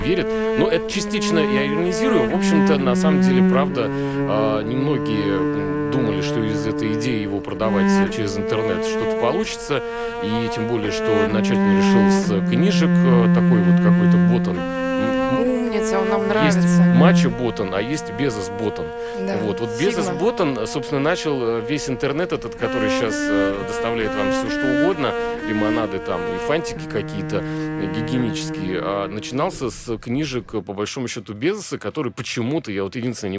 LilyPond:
\new Staff \with { instrumentName = "cello" } { \time 4/4 \tempo 4 = 65 a4 gis4 a8 g8 fis4 | cis4 d2.~ | d16 g8 a4. ais4. a16~ | a16 g4 f2~ f8 c'16~ |
c'8. a4 f4 ais4~ ais16~ | ais1~ | ais8 c'8 d'8 ais8 c'8 d'8 ais8 dis'8 | ais4 dis2. | }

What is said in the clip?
верят. Но это частично я иронизирую. В общем, общем-то, на самом деле, правда, а, немногие думали, что из этой идеи его продавать через интернет что-то получится. И тем более, что начать он решил с книжек, э, такой вот какой-то ботан Умница, он нам нравится. Есть Мачо Ботан, а есть Безос Ботан. Да, вот, вот Безос Ботан, собственно, начал э, весь интернет этот, который сейчас э, доставляет вам все что угодно, лимонады там и фантики какие-то гигиенические, а начинался с книжек, по большому счету, Безоса, который почему-то, я вот единственное не